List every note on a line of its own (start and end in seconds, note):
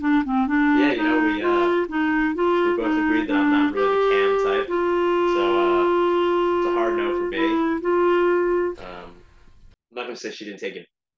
0.00 0.23 D4
0.24 0.47 C4
0.47 0.93 D4
0.94 1.40 D#4
1.40 1.86 F4
1.88 2.34 D#4
2.34 2.79 F4
2.79 3.25 D#4
3.26 3.72 D4
3.73 4.66 G4
4.67 7.34 F4
7.34 7.80 E4
7.81 8.74 F4